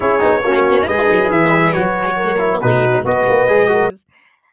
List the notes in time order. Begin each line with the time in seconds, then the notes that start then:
0.00 C#4 E4 G#4 C#5
0.19 B3 D#4
0.43 A#3 C#4 F#4
0.85 G#3 G#4 B4 D#5
1.10 F#3
1.30 E3 E5
1.73 F#3 F#4 C#5
2.16 A#4
2.37 E4
2.60 B2 D#4 F#4 B4
3.04 B3 F#4 B4 D#5
3.28 A#3
3.48 G#3 G#4
3.68 F#4 A#4